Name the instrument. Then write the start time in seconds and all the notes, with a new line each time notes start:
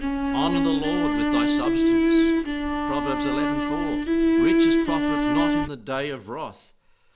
viola
0.00 C#4
0.83 D4
1.63 E4
2.44 D4
4.06 E4
4.86 D4